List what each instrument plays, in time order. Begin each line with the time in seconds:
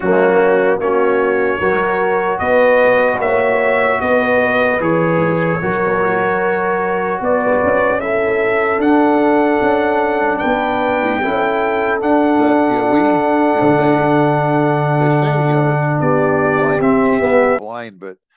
0.00 tuba F#3, trombone A#3, horn C#4, trumpet F#4
0.79 tuba A#3, trombone C#4, horn F#4, trumpet C#5
1.58 tuba F#3, trombone F#4, horn A#4
2.39 tuba B3, horn B4, trumpet D#5
3.19 tuba A#3, horn C#5, trumpet E5
4.00 tuba B3, horn B4, trumpet D#5
4.80 tuba E3, trombone G#4, trumpet C#5
5.60 tuba F#3, trombone F#4, horn A#4
7.21 tuba B3, horn B4, trumpet D5
7.62 tuba C#4
8.00 trombone E4, horn A4, trumpet E5
8.78 tuba D4, trombone D4, trumpet F#5
9.61 tuba C#4
10.38 tuba B3, horn B4, trumpet G5
11.21 tuba C#4, trombone E4, horn A4
12.00 trombone D4, tuba D4, trumpet F#5
13.61 tuba D3
16.00 tuba B3, horn G4, trumpet D5
16.80 tuba C4, trombone C4, trumpet E5
17.19 trombone B3, tuba B3